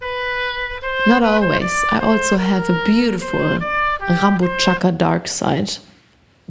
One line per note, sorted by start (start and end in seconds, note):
0.01 0.81 B4
0.81 1.21 C5
1.23 1.40 B4
1.40 1.60 C5
1.60 1.99 D5
1.99 2.38 C5
2.38 3.18 A#4
3.20 3.60 C5
3.60 3.99 D5
3.99 4.39 G4
4.41 4.80 C5